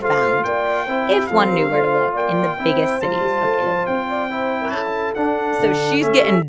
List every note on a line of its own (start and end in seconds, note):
0.00 0.43 A3
0.00 0.87 F4
0.00 0.43 C5
0.00 0.43 F5
0.43 0.87 A#3
0.43 0.85 D5
0.43 1.26 G5
0.85 1.29 C4
0.85 1.31 E4
0.85 1.06 C5
1.08 1.29 G4
1.26 1.50 F3
1.26 1.72 C4
1.26 1.50 A4
1.26 2.12 F5
1.50 1.71 G3
1.50 1.71 A#4
1.71 2.14 A3
1.71 2.57 F4
1.71 2.12 C5
2.12 2.57 A#3
2.12 2.55 D5
2.12 3.00 G5
2.58 3.01 C4
2.58 3.01 E4
2.58 4.08 C5
3.00 3.19 F3
3.00 4.30 F4
3.00 3.86 A5
3.19 3.40 G3
3.42 3.63 A3
3.63 3.85 F3
3.86 4.70 C4
3.86 4.70 G5
4.08 4.29 D5
4.30 5.15 E4
4.30 4.61 C5
4.61 4.72 A#4
4.70 5.13 C#4
4.70 6.20 A4
4.70 5.13 A5
5.14 5.98 D4
5.14 5.58 D4
5.14 6.00 F#5
5.59 6.01 D3
5.98 6.42 A3
5.98 6.41 C#4
5.98 6.42 E5
6.20 6.42 G4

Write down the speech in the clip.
found, if one knew where to look, in the biggest cities of Italy. Wow. So she's getting